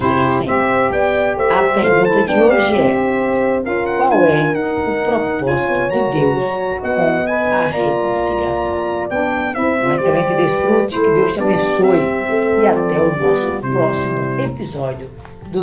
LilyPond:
<<
  \new Staff \with { instrumentName = "trumpet" } { \time 4/4 \tempo 4 = 132 c''4 e''4 g''4 e''4 | f''8 a''8 g''8 f''8 e''2 | f''8 fis''8 gis''4 fis''2 | gis''4 ais''2 fis''4 |
gis''4 ais''2. | g''4 e''4 d''2 | c''4 d''4 e''2 | d''2 c''2 | }
  \new Staff \with { instrumentName = "horn" } { \time 4/4 g'4 c''4 d''4 c''4~ | c''4 d''4 c''2 | ais'4 b'8 ais'2~ ais'8 | cis''4. b'8 cis''4 dis''4~ |
dis''4 d''2.~ | d''4 c''2 b'4 | a'4 g'2 a'4~ | a'4 g'8 f'8 e'2 | }
  \new Staff \with { instrumentName = "saxophone" } { \time 4/4 e'4 g'2. | f'8 e'8 d'8 g'2~ g'8 | f'2 dis'2 | f'4 fis'2. |
b'4 f'2. | d'4 e'8 f'8 g'2 | e'4 d'4 c'2~ | c'4 b4 g2 | }
  \new Staff \with { instrumentName = "tuba" } { \time 4/4 c4 c'4 b4 a8 g8 | a4 b4 c'2 | cis'4 d'4 dis'2 | cis'8 b8 ais8 gis8 fis4 b4~ |
b4 ais2. | b4 c'4 g2 | a4 b4 c'4 a4 | f4 g4 c2 | }
>>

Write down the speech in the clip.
seja o Senhor. A pergunta de hoje é: qual é o propósito de Deus com a reconciliação? Um excelente desfrute, que Deus te abençoe e até o nosso próximo episódio do